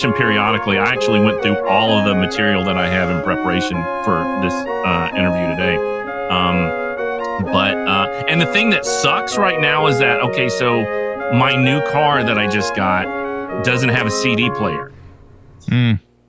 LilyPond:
<<
  \new Staff \with { instrumentName = "trumpet" } { \time 4/4 \tempo 4 = 129 cis''2 gis''4 fis''8 ais''8 | gis''8 fis''8 f''2 fis''4 | gis''2 ais''4 gis''4~ | gis''4 f''2 fis''8 ais''8 |
gis''8 fis''8 f''2 fis''4 | dis''4 f''4 dis''2 | f''4 g''4 gis''4. fis''8 | f''8 fis''8 dis''2 cis''4 | }
  \new Staff \with { instrumentName = "horn" } { \time 4/4 gis'4 ais'4 c''4 cis''4 | dis''4 cis''2~ cis''8 c''8 | cis''2. dis''4 | c''4 cis''2. |
dis''4 cis''2. | b'4. cis''4. c''4 | cis''2 dis''8 c''8 cis''8 dis''8 | gis'4 ais'4 gis'2 | }
  \new Staff \with { instrumentName = "trombone" } { \time 4/4 f'4. fis'8 gis'4 fis'8 f'8 | dis'8 gis'2~ gis'8 fis'4 | f'2 fis'4 dis'4 | gis'2. fis'8 f'8 |
dis'8 gis'2~ gis'8 fis'4~ | fis'4 gis'4 ais'4 gis'4~ | gis'4 ais'4 gis'8 fis'8 f'8 dis'8 | cis'4. c'16 ais16 c'4 f'4 | }
  \new Staff \with { instrumentName = "tuba" } { \time 4/4 cis'8 c'8 ais4 gis4 ais4 | c'4 cis'2 dis'4 | cis'4 c'4 ais4 c'4 | gis4 cis'4 b4 ais4 |
c'4 cis'4 b4 ais4 | b8 ais8 gis4 fis4 gis4 | cis'8 c'8 ais4 c'8 gis8 ais8 c'8 | cis'4 fis4 gis4 cis4 | }
>>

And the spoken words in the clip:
them periodically. I actually went through all of the material that I have in preparation for this uh interview today. Um but uh and the thing that sucks right now is that okay, so my new car that I just got doesn't have a CD player. Mm.